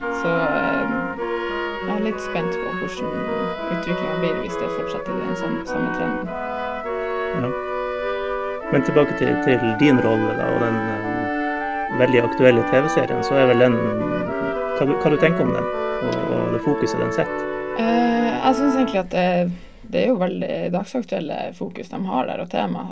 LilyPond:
<<
  \new Staff \with { instrumentName = "flute" } { \time 4/4 \tempo 4 = 101 ais'2 cis''2~ | cis''4 dis''4 e''8 dis''4 cis''8~ | cis''4. b'4 e''4.~ | e''8 d''2 e''4 fis''8~ |
fis''8 g''2 fis''4 g''8 | a''4 g''4 fis''4 d''4 | e''4 fis''8 e''8 d''4 e''8 d''8 | cis''4 b'2 a'4 | }
  \new Staff \with { instrumentName = "oboe" } { \time 4/4 f'2 ais'4. b'8 | cis''4 b'2.~ | b'8 ais'4 fis'4 b'4 cis''8~ | cis''8 b'2 a'4.~ |
a'8 b'4 a'2~ a'8~ | a'4 d''4 cis''4. b'8 | ais'8 b'8 cis''4 b'2 | a'2 gis'4 e'4 | }
  \new Staff \with { instrumentName = "clarinet" } { \time 4/4 cis'2 f'4 fis'4~ | fis'2 e'8 fis'4 gis'8~ | gis'8 fis'8 e'8 dis'4 b4 fis'8~ | fis'4. g'4 e'4 d'8~ |
d'4. e'4. d'4 | e'4 d'8 e'8 fis'2 | g'4 fis'2 e'4~ | e'4 fis'4 e'8 d'8 cis'4 | }
  \new Staff \with { instrumentName = "bassoon" } { \time 4/4 ais8 c'8 cis'8 c'8 ais8 gis8 fis8 gis8 | ais8 fis8 b8 ais8 gis8 fis4 e8~ | e8 fis4 b,4 gis4 ais8~ | ais8 b2 cis'4 d'8~ |
d'8 b4 cis'4 d'4. | cis'4 b4 ais4 b8 d'8 | cis'8 b8 ais8 fis8 b8 a8 gis4 | a4 d4 e4 a,4 | }
>>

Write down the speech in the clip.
Så eh, jeg er litt spent på hvordan utviklinga blir hvis det fortsetter den samme, samme trenden. Ja. Men tilbake til, til din rolle da, og den eh, veldig aktuelle TV-serien. Så er vel den hva du, hva du tenker om den, og, og det fokuset den setter? Eh, jeg syns egentlig at det, det er jo veldig dagsaktuelle fokus de har der, og tema.